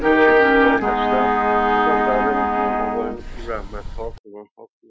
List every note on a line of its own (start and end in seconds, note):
0.00 0.80 D#3
0.00 0.39 D#4
0.00 0.81 G4
0.00 0.78 A#4
0.39 0.78 C#4
0.78 3.17 G#3
0.78 3.16 B3
0.78 3.18 D#4
0.78 3.15 G#4